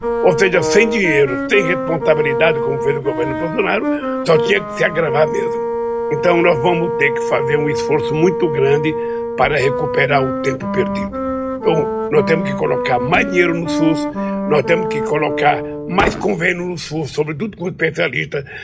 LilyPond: \new Staff \with { instrumentName = "bassoon" } { \time 4/4 \tempo 4 = 119 ais4 dis4 dis'8 cis'8 c'4 | ais2 dis'4. d'8 | c'8 ais8 gis4 ais2~ | ais1~ |
ais2. b4 | c'4 g4 c'4 a4 | g4 b4 cis'4 d'4 | g4 a4 d2 | }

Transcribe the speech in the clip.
Ou seja, sem dinheiro, sem responsabilidade, como fez o governo Bolsonaro, só tinha que se agravar mesmo. Então, nós vamos ter que fazer um esforço muito grande para recuperar o tempo perdido. Então, nós temos que colocar mais dinheiro no SUS, nós temos que colocar mais convênio no SUS, sobretudo com especialistas,